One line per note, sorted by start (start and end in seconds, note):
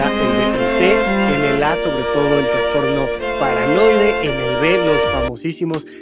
0.00 0.53 G#3
0.00 1.06 C4
0.00 1.60 C5
0.00 0.54 D#5
0.56 1.06 A3
0.56 1.61 F5
1.06 1.32 G3
1.06 5.28 F4
1.36 1.60 A3
1.60 3.19 A#3
1.60 3.19 A#4
1.60 3.20 D5
3.19 4.25 A3
3.19 4.25 C5
3.19 4.25 F5
4.25 5.28 A#3
4.25 5.28 A#4
4.25 5.28 D5